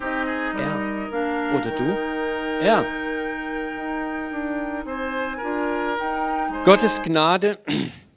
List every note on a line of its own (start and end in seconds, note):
0.00 0.52 C4
0.00 1.11 D#4
0.00 0.26 G4
0.00 1.12 D#5
0.26 0.54 G#4
0.52 1.08 G3
0.52 4.85 A#4
1.10 1.66 A#3
1.10 1.67 D4
1.10 1.64 F5
1.64 3.75 D#3
1.64 5.42 D#4
1.64 4.84 G5
3.75 4.31 D#4
4.31 4.84 D4
4.84 5.40 C4
4.84 5.37 C5
4.84 5.96 G#5
5.37 5.98 D4
5.37 5.96 F4
5.37 6.48 A#4
5.96 7.07 D#4
5.96 6.48 D#4
5.96 6.51 G5
6.48 7.04 G#3
6.48 7.08 C5
6.48 7.06 G#5